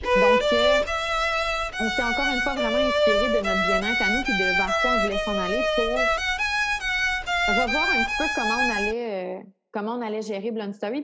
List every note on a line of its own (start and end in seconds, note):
0.04 0.40 B4
0.40 0.83 D5
0.86 1.71 E5
1.72 2.56 F#5
2.56 3.41 D5
3.44 3.81 E5
3.81 4.24 F#5
4.24 4.67 G5
4.67 5.09 E5
5.11 5.96 D#5
5.96 6.17 E5
6.17 6.38 F#5
6.38 6.80 G#5
6.80 7.22 F#5
7.26 7.67 F5
7.67 8.07 G5
8.07 8.92 G#5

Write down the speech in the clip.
Donc, on s'est encore une fois vraiment inspiré de notre bien-être à nous, puis de vers quoi on voulait s'en aller pour revoir un petit peu comment on allait, comment on allait gérer Blonde Story.